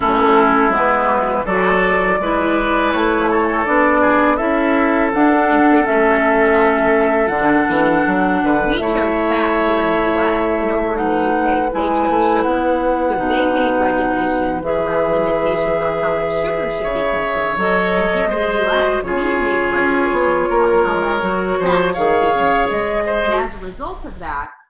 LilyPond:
<<
  \new Staff \with { instrumentName = "flute" } { \time 4/4 \tempo 4 = 82 a'4 b'4 d''2 | cis''4 d''4 e''4 fis''4 | e''2 fis''2 | e''2. fis''4 |
gis''4 fis''2. | e''1 | dis''2 cis''2~ | cis''2 f''4 dis''4 | }
  \new Staff \with { instrumentName = "oboe" } { \time 4/4 e'2 a'4 b'4~ | b'8 a'4 gis'8 a'2~ | a'2.~ a'8 b'8 | cis''2. b'4~ |
b'1~ | b'2. cis''4~ | cis''4 c''4 gis'2 | ais'4. c''8 cis''4. c''8 | }
  \new Staff \with { instrumentName = "clarinet" } { \time 4/4 cis'4 b4 fis'4 e'4~ | e'4 d'4 e'4 d'4 | cis'2 d'2 | e'2. dis'4 |
e'2 dis'2 | gis'1 | a'4 gis'8 fis'8 f'2~ | f'4 fis'4 gis'4.~ gis'16 fis'16 | }
  \new Staff \with { instrumentName = "bassoon" } { \time 4/4 a4 gis4 fis4 gis4 | a4 b4 cis'4 d'4 | a2 d8 e8 fis8 d8 | a1 |
gis8 a8 b4 b,2 | e2. cis4 | fis4 gis4 cis4 cis'8 b8 | ais8 gis8 fis8 f8 dis8 cis8 gis4 | }
>>